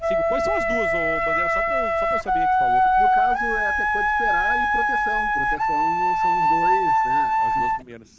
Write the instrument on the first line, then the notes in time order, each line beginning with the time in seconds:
flute
0.00 E5
2.25 F#5
3.34 G#5
5.57 A5